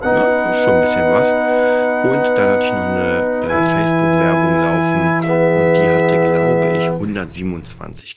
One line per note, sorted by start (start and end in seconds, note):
0.00 3.51 B3
0.00 3.49 D#4
0.00 5.22 B4
0.00 3.47 F#5
3.47 7.00 E3
3.47 5.23 E4
3.47 5.21 G#5
5.21 7.01 B3
5.21 6.99 G#4
5.21 6.95 E5